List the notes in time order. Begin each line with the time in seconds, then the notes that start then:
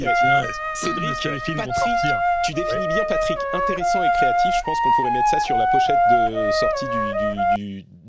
0.05 F5
0.41 D#5
1.68 F5
2.52 D#5
3.36 C#5
3.79 F5
4.64 A#5
5.03 G#5
5.46 F#5
5.87 F5
6.32 D#5
6.72 C#5
7.12 D#5
7.36 F5